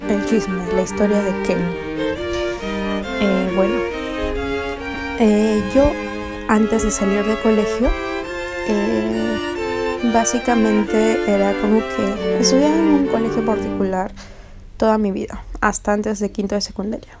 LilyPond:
<<
  \new Staff \with { instrumentName = "violin" } { \time 4/4 \tempo 4 = 138 g'4. a'8 ais'2~ | ais'8 c''8 d''4 dis''4 f''4 | cis''4 dis''4 f''4 g''4 | gis''2. e''4~ |
e''2 g''4 a''4~ | a''4 ais''4 a''4 g''4~ | g''4 f''2 e''4 | d''8 c''8 ais'4 a'8 g'4. | }
  \new Staff \with { instrumentName = "violin" } { \time 4/4 d'4 g'8 fis'8 g'2~ | g'8 a'8 ais'2 c''4 | ais'4. gis'4. ais'4 | c''2. gis'4 |
cis''2 c''2~ | c''4 d''4 a'4 d''4 | c''8 ais'8 a'4 g'2 | a'4. g'8 fis'4 d'4 | }
  \new Staff \with { instrumentName = "viola" } { \time 4/4 ais8 c'8 d'2. | dis'4 f'4 dis'8 d'8 c'4 | f'4 dis'4 cis'2 | dis'2. cis'4 |
gis'4 a'4 g'4 f'4~ | f'1 | e'4 f'4 d'4 c'4 | a4 d'4 c'8 ais4. | }
  \new Staff \with { instrumentName = "cello" } { \time 4/4 g8 a8 ais8 a8 g4. f8 | dis4 ais4 g4 a4 | ais4 c'4 cis'4 ais4 | gis2. cis'4~ |
cis'4 a4 e'4 f'4 | e'4 d'4 c'4 ais4 | c'4 d'4 b4 c'4 | fis4 g4 d4 g,4 | }
>>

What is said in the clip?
El chisme, la historia de Kel. Eh, bueno, eh, yo antes de salir de colegio, básicamente era como que estudiaba en un colegio particular toda mi vida, hasta antes de quinto de secundaria.